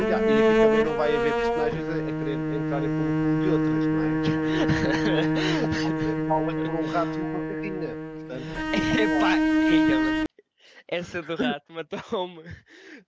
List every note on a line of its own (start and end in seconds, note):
0.00 0.85 A3
0.85 1.71 A#3
1.71 8.55 D#3
8.55 10.26 D#4